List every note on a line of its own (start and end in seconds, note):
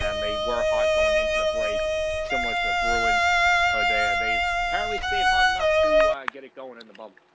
0.00 2.29 D#5
2.29 5.00 F5
5.02 5.59 F#5
5.59 6.14 D#5